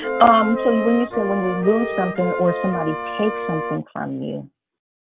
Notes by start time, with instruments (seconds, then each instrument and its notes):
0.00 tuba A3, trombone C4, horn C5, trumpet F5
0.56 trumpet D#5
1.10 tuba A#3, trombone F4, horn A#4, trumpet D5
1.61 tuba A3, trombone G4, trumpet D#5
1.92 tuba G3
2.15 tuba A3, trombone F4, horn C5, trumpet F5
2.46 trumpet D#5
2.70 tuba A#3, horn A#4, trumpet D5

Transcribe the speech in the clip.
Um, so when you say when you lose something or somebody takes something from you,